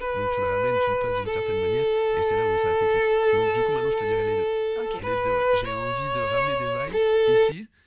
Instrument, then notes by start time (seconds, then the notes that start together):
violin
0.00 B4
1.25 A4
5.03 B4
5.64 C#5
6.92 A4